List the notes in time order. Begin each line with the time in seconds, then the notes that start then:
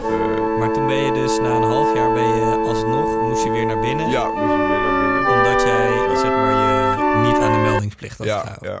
0.00 A3 E4 C#5 A5
4.35 D4 F#4 D5
4.80 C#4
5.23 B3 G4 G5
5.89 A5
6.08 C4 E5
6.95 D4 F#4 D5
7.40 C5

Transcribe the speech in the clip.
Eh, Maar toen ben je dus na een half jaar ben je alsnog, moest je weer naar binnen. ja, moest ik weer naar binnen. Omdat jij, Ja. zeg maar, je niet aan de meldingsplicht had Ja, gehouden.